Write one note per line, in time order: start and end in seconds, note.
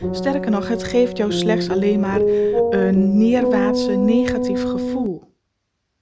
0.01 1.28 F#3
1.28 1.68 F3
1.68 2.10 F#3
2.12 2.52 G#3
2.52 2.93 A#3
2.93 3.35 F#3
3.38 5.06 B3